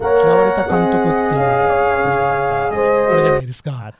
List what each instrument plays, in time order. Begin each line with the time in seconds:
0.00 tuba A#3, horn A#4 C#5, flute F#5
0.68 tuba C4, horn G#4 D#5
1.35 tuba C#4, flute F5
1.69 horn C#5
2.03 tuba C#3
2.70 tuba G#3, horn C5, flute D#5
3.07 horn F#4